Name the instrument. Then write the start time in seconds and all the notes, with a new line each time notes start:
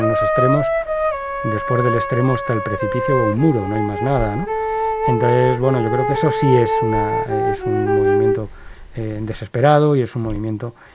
flute
0.00 D#5
0.56 E5
0.85 D#5
1.11 C#5
2.78 C5
3.37 G#4
4.46 A4
5.62 G#4
6.14 A4
7.27 G4
7.58 F#4
7.85 G4